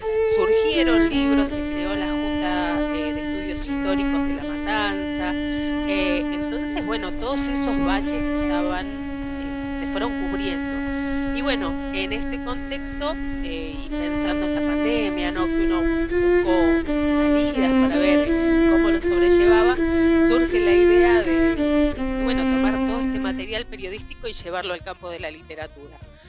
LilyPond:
\new Staff \with { instrumentName = "viola" } { \time 4/4 \tempo 4 = 82 a'4 e'8 cis'8 d'2~ | d'4 cis'4 d'2~ | d'2 cis'4 d'4 | cis'1~ |
cis'2. d'4~ | d'4 e'4 f'8 e'8 d'4 | c'8 d'8 e'4 f'4 e'4 | f'4 e'8 d'8 c'2 | }